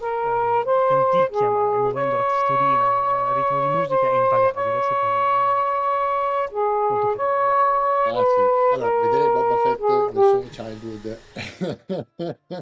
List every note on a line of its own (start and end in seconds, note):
0.00 0.64 A#4
0.64 1.29 C5
1.29 1.94 G#4
1.94 3.88 C#5
3.88 4.53 C5
4.54 6.49 C#5
6.51 7.15 G#4
7.15 8.13 C#5
8.13 8.78 B4
8.80 9.77 A#4
9.78 10.11 G#4
10.12 10.45 G4